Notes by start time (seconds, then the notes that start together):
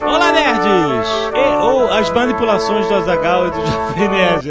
0.00 D4 F#4 A4 D5
0.21 G4 E5
0.44 A4 D5 F#5
0.87 A3 C#5 E5
1.11 G4
1.30 D3 F#4 A4 D5
1.74 G#3 E4 B4 E5
2.19 A3 A4 C#5
3.06 G#3 B4
3.50 A3 A4 C#5
3.96 G#3 F#4 D5
4.19 F#3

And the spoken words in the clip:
Olá, nerds! E ou as manipulações do Azagal e do Jovem Nerd.